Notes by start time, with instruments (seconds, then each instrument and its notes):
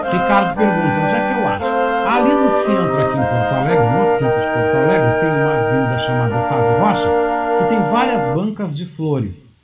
0.00 bassoon G#3, trombone C4, clarinet C5, flute F5
0.54 bassoon G3, trombone D4, clarinet B4, flute G5
1.57 bassoon A3, trombone C4, clarinet C5, flute F5
2.10 bassoon B3, trombone D4, clarinet G4, flute D5
2.63 bassoon C4, trombone C4, flute D#5
2.88 trombone D#4
3.16 bassoon G#3, clarinet C5, flute F5
3.66 bassoon A#3, trombone D4, clarinet A#4
4.20 bassoon D#3, trombone D#4, flute G5
6.29 bassoon A#3, trombone D4, flute F5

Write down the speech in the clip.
Ricardo pergunta, onde é que eu acho? Ali no centro, aqui em Porto Alegre, no centro de Porto Alegre, tem uma avenida chamada Otávio Rocha, que tem várias bancas de flores.